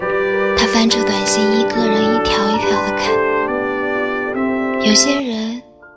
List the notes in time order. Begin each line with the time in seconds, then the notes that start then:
0.00 G3 G4 B4 D5
0.89 D4 G4 B4
1.72 F#3 A4
2.58 G3 G4 B4
3.04 A3 C5
3.47 B3 D5
4.34 C4 E5